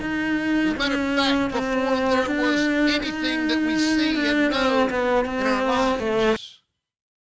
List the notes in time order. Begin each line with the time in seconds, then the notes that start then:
0.00 D#4
0.76 C#4
1.50 C4
2.26 D4
3.03 D#4
4.15 D4
4.51 C4
4.90 B3
5.25 C4
5.99 A3